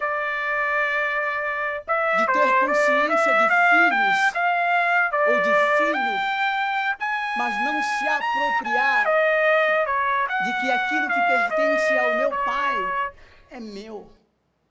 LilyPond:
\new Staff \with { instrumentName = "trumpet" } { \time 4/4 \tempo 4 = 146 d''1~ | d''8 e''4 c''4 d''4 e''8~ | e''8 f''4 g''4 f''4.~ | f''8 d''2 g''4.~ |
g''4 gis''2. | ais''4 gis''4 dis''2 | cis''4 fis''2 f''4 | dis''2 cis''2 | }